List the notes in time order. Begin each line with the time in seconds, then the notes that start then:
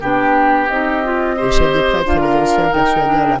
0.00 B3 D4 G4 G5
0.68 C4 D#4 D#5
1.03 F4
1.37 G4 C5
2.04 D4 F4 F5
2.20 A#4
2.68 D#4 G5
3.04 D4